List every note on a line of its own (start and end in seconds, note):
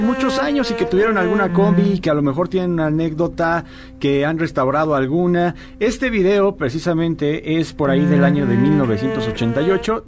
0.00 0.46 C4
0.46 0.95 A#3
1.02 1.47 A3
1.47 1.96 F3
1.96 7.86 C4
7.86 8.34 F3
8.34 8.83 G3
8.86 9.35 A3
9.35 9.85 A#3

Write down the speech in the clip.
muchos años y que tuvieron alguna combi, que a lo mejor tienen una anécdota, que han restaurado alguna. Este video precisamente es por ahí del año de 1988,